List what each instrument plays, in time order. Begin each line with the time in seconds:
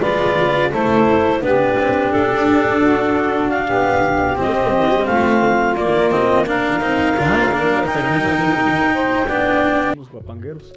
0.00 double bass G#3, cello F4, saxophone B4, clarinet D5
0.70 double bass A3, cello E4, saxophone A4, clarinet C5
1.41 double bass B3, cello D4, saxophone G4, clarinet B4
1.78 double bass C4
2.11 double bass D4, clarinet A4
2.79 saxophone F#4
3.49 clarinet F5
3.66 double bass B3, saxophone G4
4.35 cello C4, double bass C4, clarinet D#5
5.06 double bass A3, saxophone F4, clarinet F5
5.76 double bass A#3, cello A#3, clarinet D5
6.10 cello C4, clarinet D#5
6.46 cello D4, saxophone A#4, clarinet F5
6.80 double bass C4, cello D#4
7.16 double bass D4, cello F4
7.51 double bass A#3, cello D4
7.83 cello D#4, double bass D#4, clarinet G5
8.93 saxophone C5
9.27 double bass B3, cello D4, saxophone D5